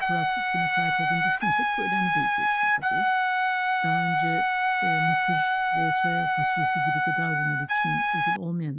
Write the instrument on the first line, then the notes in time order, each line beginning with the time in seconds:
trumpet
0.00 F#5
1.40 G#5
2.81 F#5
7.68 G#5